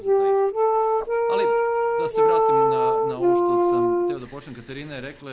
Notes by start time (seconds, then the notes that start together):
0.00 G4
0.51 A4
1.06 A#4
2.11 A4
3.14 F4